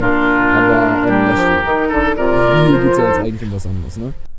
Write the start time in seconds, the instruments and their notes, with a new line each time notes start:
0.00 bassoon A#2, clarinet D4, oboe F4, flute A#4
1.07 bassoon G3, oboe G4
1.35 bassoon F3
1.63 bassoon D#3, clarinet D#4
1.88 bassoon D3, oboe A4
2.15 bassoon C3, clarinet F4, oboe A#4, flute D5
2.46 bassoon A#2
2.71 bassoon F3, flute C5
2.96 oboe A4
3.10 clarinet D#4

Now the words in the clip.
Ja. Aber ähm, das, hier geht es ja jetzt eigentlich um was anderes, ne?